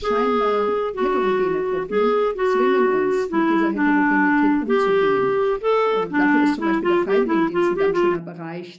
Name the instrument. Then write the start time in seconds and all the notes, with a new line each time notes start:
clarinet
0.01 G#4
0.94 F#4
1.89 G#4
2.35 F#4
3.28 E4
3.74 D4
4.66 G4
5.61 A4
6.10 D4
6.58 E4
6.82 F4
7.06 G4
7.26 E4
7.52 F4
7.75 G4
7.92 F4